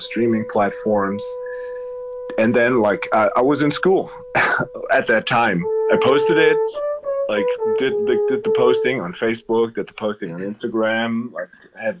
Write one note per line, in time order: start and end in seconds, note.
0.00 5.60 B4
5.60 6.72 A4
6.74 7.02 D5
7.03 7.31 C#5
7.33 7.58 B4
7.58 7.86 A4
7.88 8.42 G#4
8.42 8.98 A4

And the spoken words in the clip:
streaming platforms. And then like I, I was in school at that time. I posted it, like did the did the posting on Facebook, did the posting on Instagram, like had